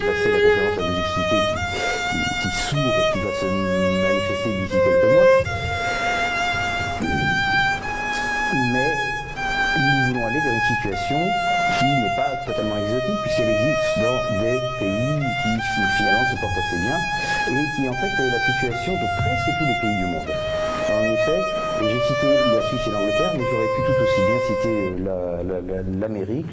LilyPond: \new Staff \with { instrumentName = "violin" } { \time 4/4 \tempo 4 = 77 gis'4 dis''4 f''4. dis''8 | cis''2 c''4 f''4~ | f''4 g''4 gis''2 | g''4 gis''4 f''2 |
dis''2.~ dis''8 f''8 | g''4 gis''2 g''4 | f''2 dis''2 | d''4 dis''4 c''2 | }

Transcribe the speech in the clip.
passer la conférence à vous expliquer qui, sourd et qui va se manifester d'ici quelques mois. Mais nous voulons aller vers une situation qui n'est pas totalement exotique puisqu'elle existe dans des pays qui finalement se portent assez bien et qui en fait est la situation de presque tous les pays du monde. En effet, j'ai cité la Suisse et l'Angleterre, mais j'aurais pu tout aussi bien citer euh, l'Amérique,